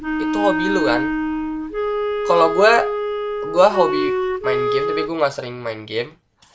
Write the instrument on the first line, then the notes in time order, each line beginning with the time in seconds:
clarinet
0.00 D#4
1.70 G#4
3.71 F#4
4.40 G#4